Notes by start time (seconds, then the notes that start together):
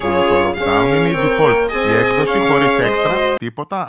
0.00 C#3 F4 G#4 C#5
0.53 C#4 G#4 F5
0.60 C#5
1.11 C4 A#4 G5
1.41 A#3
1.68 C4 G#4 D#5 G#5
2.26 C#4 C#5 F5
2.81 G#3 C5 D#5
3.10 F#4